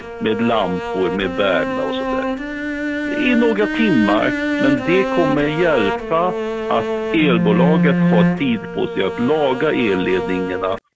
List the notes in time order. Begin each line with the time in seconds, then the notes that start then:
0.00 A#3
1.20 C4
2.37 D4
3.58 D#4
4.18 D4
4.78 C4
5.39 A#3
5.99 A3
7.20 F3
8.37 A#3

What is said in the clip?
med lampor, med värme och sådär. I några timmar, men det kommer hjälpa att elbolaget har tid på sig att laga elledningarna